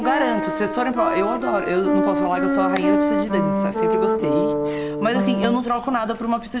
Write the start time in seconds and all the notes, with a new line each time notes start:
0.00 D#4
0.94 E4
1.40 F4
1.83 D4
2.32 C#4
2.79 D4
3.28 G3
3.73 A3
4.18 D3
5.12 G3